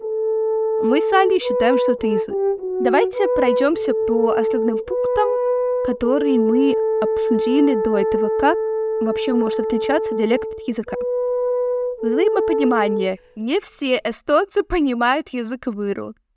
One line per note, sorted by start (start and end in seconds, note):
0.00 1.41 A4
1.41 1.98 B4
1.99 2.28 A4
2.29 2.57 G4
2.58 3.12 F#4
3.12 3.69 B4
3.72 4.86 A4
4.86 6.00 B4
6.00 10.85 A4
10.86 11.98 B4
11.98 13.12 A4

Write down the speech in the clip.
мы с Али считаем, что это язык. Давайте пройдемся по основным пунктам, которые мы обсудили до этого, как вообще может отличаться диалект от языка. Взаимопонимание. Не все эстонцы понимают язык выру.